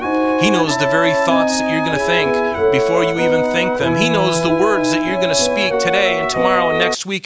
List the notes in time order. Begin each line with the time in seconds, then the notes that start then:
0.00 D#4 F#4 C5 G#5
0.66 C#4 E4 C#5 A5
1.26 C4 D#4 D#5 G#5
1.91 C#4 E4 G#4
2.24 B3
2.54 A3 C#5 F#5
3.14 B3 D#4 B4
3.80 E3 E4 G#5
4.47 E4
4.73 D#4
5.06 C#4 C#5
5.38 B3
5.68 A#3 F#4 F#5
6.03 E5
6.33 B3 B4 D#5
6.67 A4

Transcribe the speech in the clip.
He knows the very thoughts that you're going to think before you even think them. He knows the words that you're going to speak today and tomorrow and next week